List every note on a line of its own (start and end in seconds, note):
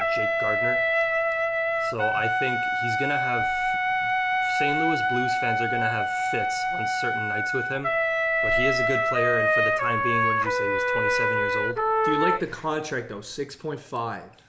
0.00 1.96 E5
1.98 7.83 F#5
7.83 9.13 E5
9.13 9.79 D#5
9.79 10.43 C#5
10.45 11.75 B4
11.76 12.41 A4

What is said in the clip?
Jake Gardiner. So I think he's gonna have St. Louis Blues fans are gonna have fits on certain nights with him But he is a good player, and for the time being, what did you say? He was 27 years old. Do you like the contract though? Six point five.